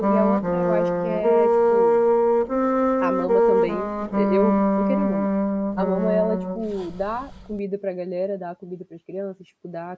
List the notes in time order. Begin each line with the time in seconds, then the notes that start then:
0.00 G3
0.41 F3
1.22 A#3
2.48 C4
3.27 A#3
3.66 G#3
4.11 G3
5.76 F#3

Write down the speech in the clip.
E a outra eu acho que é, tipo, a mama também. Eu foquei na mama. A mama, ela, tipo, dá comida pra galera, dá comida pras crianças, tipo, dá a